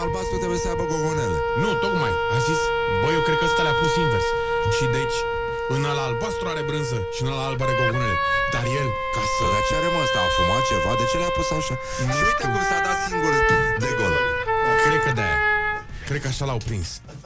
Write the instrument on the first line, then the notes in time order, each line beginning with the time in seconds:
oboe
0.00 A#4
7.59 C5
7.92 C#5
8.62 C5
12.06 D5
12.40 G4
13.11 A4
13.81 B4
14.46 A4
15.16 G#4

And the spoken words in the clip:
albastru trebuie să aibă gogonele Nu, tocmai. A zis, bă, eu cred că ăsta le-a pus invers. Și deci, în ăla albastru are brânză și în ăla alb are gogonele. Dar el, ca să... Păi, Dar ce are mă ăsta? A fumat ceva? De ce le-a pus așa? și uite știu. cum s-a dat singur de gol Cred că de-aia. Cred că așa l-au prins.